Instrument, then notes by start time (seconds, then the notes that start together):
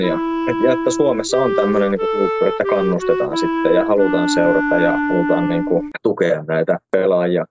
clarinet
0.01 E4
1.29 G4
1.96 A4
2.61 G4
2.97 F#4
3.28 E4
3.94 D4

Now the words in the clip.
Ja ja että Suomessa on tämmöinen niin kulttuuri, että kannustetaan sitten ja halutaan seurata ja halutaan niin kuin, tukea näitä pelaajia.